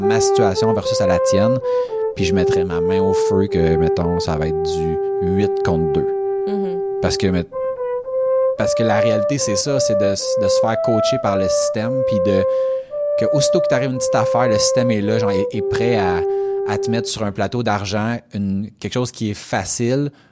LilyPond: \new Staff \with { instrumentName = "horn" } { \time 4/4 \tempo 4 = 112 g'4 a'8 c''4. b'8 a'8 | g'4 a'4. g'4 a'8 | g'1~ | g'2 c''8 b'8 c''4 |
d''4. c''8 d''4 c''4 | e''4 d''4 c''2 | d''2 c''2 | b'4 g'2. | }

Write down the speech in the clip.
ma situation versus à la tienne puis je mettrais ma main au feu que mettons ça va être du 8 contre 2 parce que parce que la réalité c'est ça c'est de, de se faire coacher par le système puis de que aussitôt que tu arrives une petite affaire le système est là genre est, est prêt à, à te mettre sur un plateau d'argent une quelque chose qui est facile